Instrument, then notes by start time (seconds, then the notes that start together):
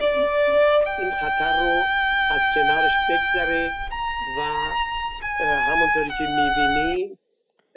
violin
0.00 D5
0.85 G5
3.90 A#5
5.22 G#5
6.09 F#5